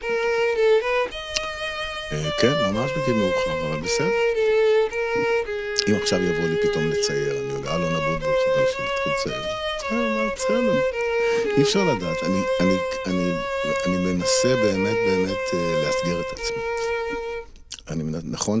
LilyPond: \new Staff \with { instrumentName = "violin" } { \time 4/4 \tempo 4 = 110 ais'4 a'8 b'8 dis''2 | d''4 c''2 ais'4 | a'4 ais'4 gis'2~ | gis'2 cis''4 c''4 |
cis''4 dis''4 cis''4 c''4 | ais'4 gis'8 ais'8 c''2 | cis''2 c''4 ais'4 | c''2 ais'2 | }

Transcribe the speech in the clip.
אה, כן, ממש בגיל מאוחר, אבל בסדר. אם עכשיו יבוא לי פתאום לצייר, אני יודע, אלון אבוטבול, חבר שלי, התחיל לצייר, בסדר, מה, בסדר. אי אפשר לדעת. אני, אני, אני, אני מנסה באמת באמת אה, לאתגר את עצמי. אני, נכון